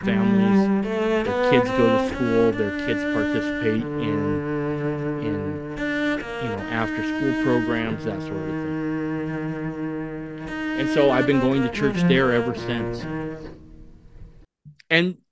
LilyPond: \new Staff \with { instrumentName = "cello" } { \time 4/4 \tempo 4 = 143 g2 a4 b4 | c'4 cis'4 d'2~ | d'4 d2.~ | d4.~ d16 d'4 ais4 dis'16~ |
dis'2~ dis'8. dis4~ dis16~ | dis1~ | dis4 dis'4. d'8 c'8 ais8 | gis8 f8 ais4 ais,4 dis4 | }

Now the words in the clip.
families. Their kids go to school their kids participate in in you know after school programs that sort of thing. And so i've been going to church there ever since. And